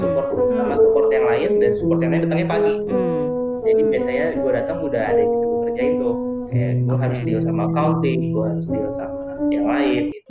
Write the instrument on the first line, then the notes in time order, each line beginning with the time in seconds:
tuba
0.00 C#4
0.36 B3
0.74 A3
1.41 G#3
1.81 E3
2.50 G#3
2.90 B3
3.62 A3
3.96 B3
4.34 C#4
5.07 A#3
5.79 B3
6.52 B2
7.22 E3
8.68 C#4
9.37 D4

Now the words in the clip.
support Hmm. sama support yang lain dan support yang lain datangnya pagi. Hmm. Jadi Hmm. biasanya gue datang udah ada yang bisa gue kerjain tuh. Kayak gue Oke. harus deal sama accounting, gue harus deal sama yang lain gitu.